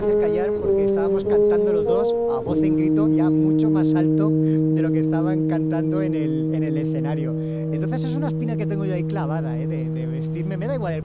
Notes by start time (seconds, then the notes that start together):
0.00 G#3
0.64 G3
1.24 G#3
1.85 A#3
2.46 D#3